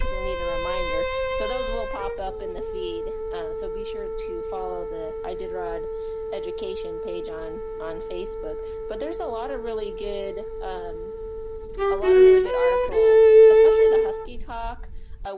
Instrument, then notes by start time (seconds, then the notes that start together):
viola
0.00 C5
1.99 A#4
2.21 A4
11.77 G4
12.02 F#4
12.44 B4
12.92 A4